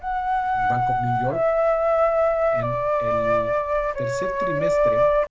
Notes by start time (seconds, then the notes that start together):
0.00 F#5
1.30 E5
2.61 D5
3.94 C#5
4.59 D5